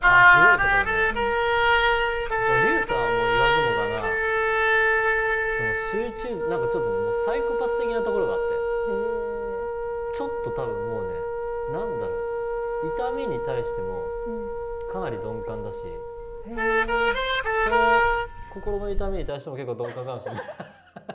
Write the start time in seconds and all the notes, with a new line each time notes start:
0.02 F4
0.57 G4
0.84 A4
1.15 A#4
2.29 A4
2.88 A#4
4.01 A4
6.29 A#4
16.56 A4
16.88 A#4
17.14 C5
17.44 A4
17.70 A#4